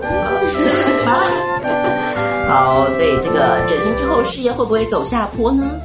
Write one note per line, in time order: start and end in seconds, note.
0.00 0.27 B3
0.00 0.27 D4
0.00 0.27 D5
0.00 0.53 G5
0.27 0.54 G3
0.27 1.07 G4
0.27 0.53 B4
0.53 1.09 D4
0.53 1.61 C5
0.53 1.07 E5
1.07 1.61 F4
1.07 1.62 F4
1.07 1.61 A5
1.61 2.70 B3
1.61 2.16 D4
1.61 2.70 D5
1.61 2.14 G5
2.14 3.24 G4
2.14 2.68 F5
2.69 3.24 C4
2.69 3.76 C5
2.69 3.23 E5
3.23 3.77 F3
3.23 3.76 A4
3.23 4.31 D5
3.76 4.31 G3
3.76 4.03 G4
3.76 4.30 B4
4.06 4.32 F4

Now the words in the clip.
好，好，所以这个整形之后事业会不会走下坡呢？